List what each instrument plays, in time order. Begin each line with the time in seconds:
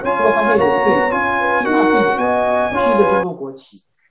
0.00 tuba C#4, trombone F4, horn C#5, trumpet G#5
0.57 tuba A#3, trombone F#4, trumpet A#5
0.86 tuba B3
1.10 tuba C#4, trombone F4, trumpet G#5
1.39 horn B4
1.63 tuba D#4, trombone F#4, horn A#4, trumpet F#5
1.91 tuba C#4
2.17 tuba B3, horn D#5, trumpet G#5
2.71 tuba C#4, trombone F4, horn C#5
2.98 horn B4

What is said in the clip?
结果发现有个队友金发碧眼，披着中国国旗，